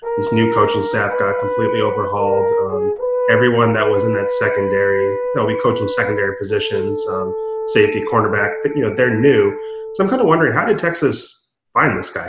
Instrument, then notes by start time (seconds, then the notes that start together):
horn
0.02 A#4
1.08 B4
2.17 A#4
2.69 G#4
2.99 B4
3.52 A#4
3.78 B4
6.49 A4